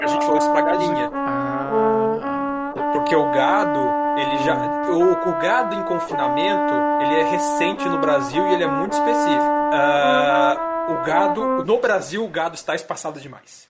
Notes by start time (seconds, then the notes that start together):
0.00 D4
1.11 C#4
1.67 A3
2.20 C#4
2.78 D4
4.99 E4
6.11 D4
7.76 C#4
8.34 D4
8.60 C#4
8.88 D4
9.99 C4
10.27 D4
10.54 E4
11.10 D4
11.38 C4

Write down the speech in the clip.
A gente falou isso pra galinha. Ah, tá. Porque o gado, ele hum. já. O, o, gado em confinamento, ele é recente no Brasil e ele é muito específico. Uh, o gado, no Brasil, o gado está espaçado demais.